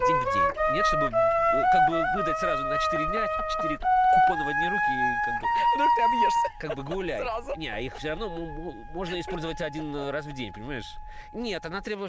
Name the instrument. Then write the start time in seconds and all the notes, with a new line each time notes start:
flute
0.00 B4
0.25 C#5
0.56 D#5
1.12 E5
1.62 F#5
1.91 E5
2.03 F#5
2.15 D#5
3.82 F#5
4.31 G#5
5.42 A#5
6.50 G#5